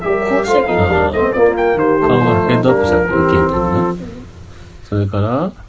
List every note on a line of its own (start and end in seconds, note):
0.00 0.46 G3
0.00 0.47 G4
0.00 0.48 A#4
0.00 0.44 E5
0.44 0.68 A3
0.44 0.67 F4
0.44 0.68 C5
0.44 1.09 F5
0.67 0.89 F3
0.67 0.89 D#4
0.67 0.89 A4
0.89 1.11 G3
0.89 1.13 D4
0.89 1.11 A#4
1.12 1.35 A3
1.12 1.35 C4
1.12 1.34 C5
1.12 1.32 D#5
1.32 1.74 A#3
1.32 1.99 A#3
1.32 1.77 F4
1.32 1.54 D5
1.56 1.78 G5
1.74 2.18 D#3
1.74 2.22 G4
1.74 2.66 C5
1.99 2.09 A3
2.09 2.20 G3
2.21 2.65 F3
2.21 2.64 A3
2.21 2.44 F4
2.44 2.65 D#4
2.64 2.87 G3
2.64 3.08 A#3
2.64 3.08 D4
2.64 3.52 A#4
2.87 3.09 F3
3.09 3.54 E3
3.09 3.97 C4
3.09 3.53 G4
3.52 3.97 F3
3.52 3.98 F4
3.52 3.96 A4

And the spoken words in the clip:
こうしたけんあこあういうこと、顔がヘッドアップしちゃいけんってことね。うん、それから、